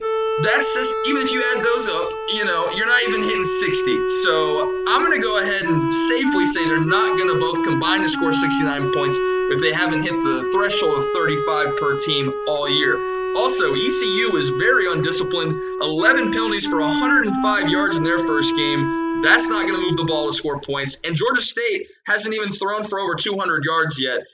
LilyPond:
\new Staff \with { instrumentName = "clarinet" } { \time 4/4 \tempo 4 = 94 a'1~ | a'8. fis'2.~ fis'16~ | fis'8. e'4 d'8 e'8 fis'4 e'16~ | e'16 dis'8 cis'4 fis'4. dis'8 e'16~ |
e'16 fis'8 gis'2. fis'16~ | fis'1~ | fis'4 e'4 d'4 c'8 d'8 | e'1 | }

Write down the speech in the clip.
That's just, even if you add those up, you know, you're not even hitting 60. So I'm going to go ahead and safely say they're not going to both combine to score 69 points if they haven't hit the threshold of 35 per team all year. Also, ECU is very undisciplined. 11 penalties for 105 yards in their first game. That's not going to move the ball to score points. And Georgia State hasn't even thrown for over 200 yards yet.